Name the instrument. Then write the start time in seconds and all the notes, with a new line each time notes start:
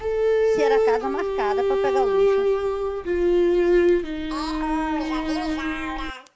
viola
0.00 A4
1.00 G4
3.04 F4
4.03 D#4